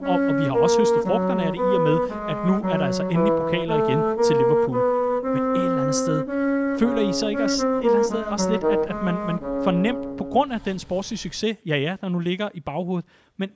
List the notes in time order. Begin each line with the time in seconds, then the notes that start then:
0.00 C#4
0.52 A#3
1.04 F#3
1.55 B3
2.08 G#3
2.61 F#3
3.12 E3
3.67 A3
4.16 A#3
4.71 B3
5.22 C4
6.26 C#4
6.81 C#3
7.32 C#4
7.57 C4
7.82 A#3
8.08 G#3
8.37 F#3
8.60 D#3
8.87 G#3
9.39 C#3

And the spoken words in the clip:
Og, og vi har også høstet frugterne af det i og med, at nu er der altså endelig pokaler igen til Liverpool. Men et eller andet sted, føler I så ikke også, et eller andet sted også lidt, at, at man, man fornemt på grund af den sportslige succes, ja ja, der nu ligger i baghovedet, men,